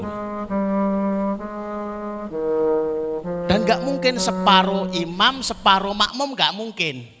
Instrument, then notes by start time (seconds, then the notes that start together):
bassoon
0.00 G#3
0.48 G3
1.37 G#3
2.30 D#3
3.23 F3
4.15 F#3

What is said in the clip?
Gitu. Dan gak mungkin separuh imam, separuh makmum gak mungkin.